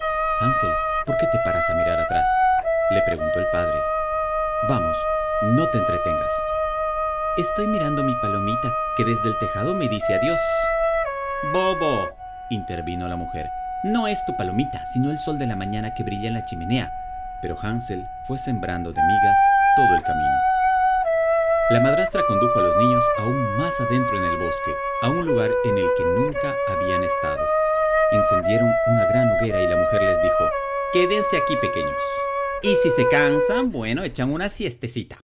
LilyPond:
\new Staff \with { instrumentName = "flute" } { \time 4/4 \tempo 4 = 57 dis''4 e''4 fis''8 e''8 dis''4~ | dis''1~ | dis''4. e''4 cis''4 fis''8~ | fis''1~ |
fis''2 g''4 fis''4 | e''4 d''4 cis''2 | b'4 cis''4 dis''4 e''4 | dis''4 cis''2 b'4 | }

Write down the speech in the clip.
Hansel, ¿por qué te paras a mirar atrás? le preguntó el padre. Vamos, no te entretengas. Estoy mirando mi palomita, que desde el tejado me dice adiós. Bobo, intervino la mujer. No es tu palomita, sino el sol de la mañana que brilla en la chimenea. Pero Hansel fue sembrando de migas todo el camino. La madrastra condujo a los niños aún más adentro en el bosque, a un lugar en el que nunca habían estado. Encendieron una gran hoguera y la mujer les dijo, Quédense aquí pequeños. Y si se cansan, bueno, echan una siestecita.